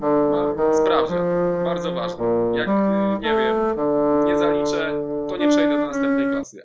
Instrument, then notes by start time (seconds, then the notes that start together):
bassoon
0.00 D3
0.56 D#3
1.08 F3
2.17 A#2
2.65 G3
3.23 A3
3.75 D3
5.37 D4
5.89 C#4